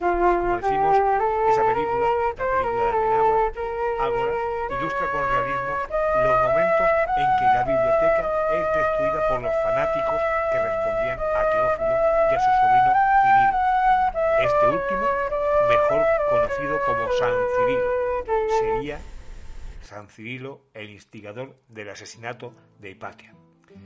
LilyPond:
\new Staff \with { instrumentName = "flute" } { \time 4/4 \tempo 4 = 102 f'4 g'4 a'4 ais'4 | c''8 ais'8 a'4 ais'2 | cis''2 dis''4 e''4 | fis''4 e''4 dis''2 |
e''2. dis''4 | e''4 fis''4 g''4 fis''4 | e''8 d''8 cis''4 d''4 e''8 d''8 | cis''4 b'2 a'4 | }